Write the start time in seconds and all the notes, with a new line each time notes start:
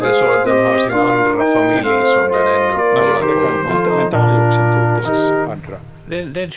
0.00 G#3 G#4 C5 F5
0.22 A#3
0.44 C4 G4 D#5
0.89 D4 F4 A#4 F5
1.37 D#4 G5
1.82 A3 C4 C5 F5
2.29 F4 D#5
2.74 A#3 A#4 D5
3.19 D#3 G4 C5
3.66 F3 F4 A4
3.89 D#4
4.11 A#2 D4 F4 A#4
5.03 D#3 D#4 G4